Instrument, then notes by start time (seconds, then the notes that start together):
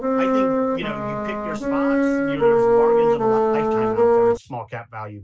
bassoon
0.00 C4
0.82 G#3
1.59 C#4
2.39 A#3
3.17 A3
3.95 A#3